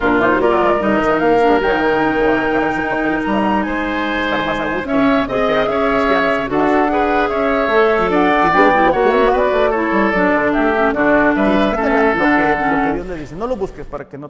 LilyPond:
<<
  \new Staff \with { instrumentName = "flute" } { \time 4/4 \tempo 4 = 148 ais'8 c''8 d''4 dis''4 f''4 | g''1 | ais''4 gis''2. | e''4 dis''4 e''2 |
fis''2 e''2 | fis''4 g''4 fis''8 e''8 d''4 | cis''4 d''4 e''4 d''4 | e''2 fis''2 | }
  \new Staff \with { instrumentName = "oboe" } { \time 4/4 f'4 ais'2.~ | ais'1~ | ais'4 c''2. | cis''4 dis''4 cis''2 |
a'4 b'4 cis''2 | d''2 cis''4 b'4 | a'2 g'4 fis'4 | b'4 a'2. | }
  \new Staff \with { instrumentName = "clarinet" } { \time 4/4 d'8 dis'8 f'4 dis'4. d'8 | dis'1~ | dis'1 | cis'4 gis'2. |
fis'4 gis'2 a'4~ | a'4 d'8 e'8 fis'2 | e'4 d'4. cis'8 d'4~ | d'4 cis'4 d'4 cis'4 | }
  \new Staff \with { instrumentName = "bassoon" } { \time 4/4 ais,4 ais8 gis8 g8 dis8 ais4 | dis2. dis'4 | g4 gis2. | cis'4 c'4 cis'2 |
d'2 cis'4 a4 | d'4 b4 ais4 b8 a8~ | a8 g8 fis8 d8 a4 d4 | g4 a4 d2 | }
>>